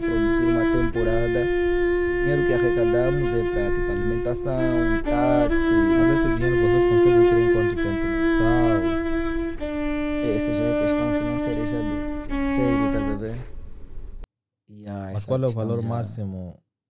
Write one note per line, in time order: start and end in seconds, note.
0.00 0.91 E4
0.94 4.57 F4
4.57 5.02 E4
5.05 5.49 D4
5.49 6.40 E4
6.40 7.76 F4
7.76 9.57 E4
9.59 12.28 D4
12.28 13.19 C#4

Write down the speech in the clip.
produzir uma temporada. O dinheiro que arrecadamos é para tipo alimentação, táxi. Mas esse dinheiro vocês conseguem ter em quanto tempo? Mensal? Essa já é questão financeira já do, do financeiro, estás a ver? Yeah, Mas essa qual é o valor já- máximo?